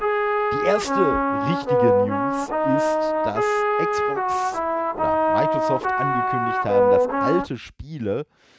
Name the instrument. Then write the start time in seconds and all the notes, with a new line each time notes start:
trombone
0.00 G#4
0.84 C#4
1.65 B3
2.07 C#4
2.50 D#4
3.35 G#4
4.16 F#4
4.53 E4
4.98 D#4
5.83 F#4
6.67 B3
7.10 C#4